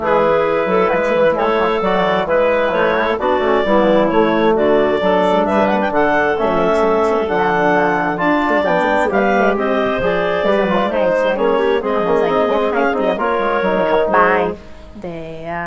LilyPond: <<
  \new Staff \with { instrumentName = "clarinet" } { \time 4/4 \tempo 4 = 132 b'2. cis''4 | d''4 b'4 cis''4 d''4~ | d''4 cis''4 d''2 | e''8 fis''16 g''16 fis''4 e''2 |
fis''2 a''4 g''4 | f''4 dis''4 d''2 | c''4 cis''4 dis''2 | f''8 dis''8 cis''2 c''4 | }
  \new Staff \with { instrumentName = "clarinet" } { \time 4/4 gis'4. a'8 b'4 a'4~ | a'4 b'4. a'8 fis'4 | e'2 fis'4 a'4 | b'4 a'2.~ |
a'2 d''2 | b'4 c''2 b'4 | c''4 gis'8 g'8 gis'2~ | gis'4 ais'2 gis'4 | }
  \new Staff \with { instrumentName = "trombone" } { \time 4/4 e'1 | fis'4 e'2 d'8 cis'8 | b4 a2 d'4~ | d'2 cis'2 |
d'2 f'4 d'4 | g'2 gis'4 g'8 f'8 | dis'4 cis'4 c'8 cis'8 dis'8 c'8 | cis'8 dis'8 f'4 dis'2 | }
  \new Staff \with { instrumentName = "bassoon" } { \time 4/4 e4. fis8 gis8 e8 a4 | fis4 gis4 a4 b8 a8 | g4 a4 d4 fis4 | g4 d4 a2 |
d2 d'4 b4 | g4 c'4 f4 g4 | gis4 ais4 gis8 ais8 c'8 gis8 | cis'8 c'8 ais8 gis8 fis8 dis8 gis4 | }
>>